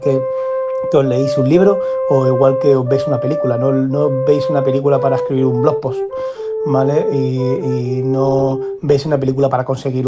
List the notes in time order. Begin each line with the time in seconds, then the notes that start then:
0.00 C5
1.03 D5
1.51 C5
2.85 D5
3.89 C5
4.83 B4
5.35 A4
5.85 G4
6.09 C5
6.35 A4
7.35 B4
7.60 A4
7.83 G4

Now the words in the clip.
que, que os leéis un libro o igual que os veis una película, no, no veis una película para escribir un blog post, ¿vale? Y, y no veis una película para conseguir